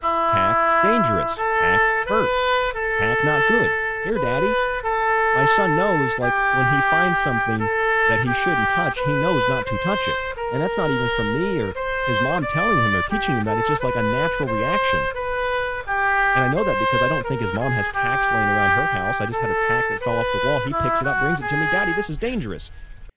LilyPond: \new Staff \with { instrumentName = "oboe" } { \time 4/4 \tempo 4 = 87 e'2 a'4 b'4 | a'2 b'4 a'4~ | a'4 g'2 a'4 | g'4 b'4 c''4 ais'4~ |
ais'4 c''4 d''4 g'8 a'8 | b'4 c''4 b'4 g'4 | c''4 ais'8 gis'8 g'2 | a'4 b'4 e'8 fis'8 gis'4 | }